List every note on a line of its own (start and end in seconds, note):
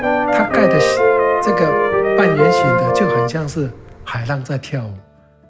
0.00 0.47 B3
0.00 0.50 D4
0.00 0.48 D5
0.00 0.26 G5
0.27 0.50 F5
0.49 0.73 C4
0.49 0.96 G4
0.49 1.43 C5
0.49 0.96 D#5
0.76 0.96 A#3
0.96 1.43 A3
0.96 1.91 F4
0.96 1.18 F5
1.18 1.42 D#5
1.45 1.66 A#3
1.45 2.37 A#4
1.45 2.03 D5
1.66 1.89 G#3
1.91 2.37 G3
1.91 2.38 G4
2.03 2.35 D#5
2.35 2.60 A3
2.35 3.32 F4
2.35 3.07 C5
2.35 2.82 F5
2.62 2.85 F3
2.86 3.32 A#3
2.86 3.33 D5
3.07 3.31 A#4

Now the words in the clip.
它盖的这个半圆形的就很像是海浪在跳舞，